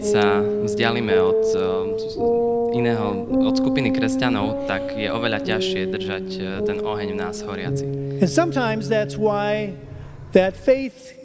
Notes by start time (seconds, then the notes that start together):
0.00 G#3
1.06 A3
2.17 A#3
3.29 C4
4.39 C#4
5.44 F#3
6.56 G#3
7.64 C#3